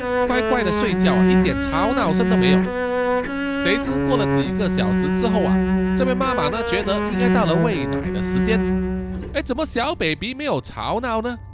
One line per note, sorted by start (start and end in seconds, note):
0.00 0.30 B3
0.30 0.58 A3
0.58 0.88 G#3
0.90 1.47 F#3
1.47 2.06 C#4
2.06 2.64 F#3
2.64 3.24 B3
3.26 3.85 C#4
3.88 4.44 C#3
4.44 6.22 F#3
6.24 6.53 B3
6.53 6.82 A#3
6.83 7.12 G#3
7.12 7.42 F#3
7.42 7.72 E3
7.74 8.03 C#3
8.03 9.22 F#3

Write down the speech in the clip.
乖乖的睡觉啊，一点吵闹声都没有。谁知过了几个小时之后啊，这位妈妈呢觉得应该到了喂奶的时间，哎，怎么小 baby 没有吵闹呢？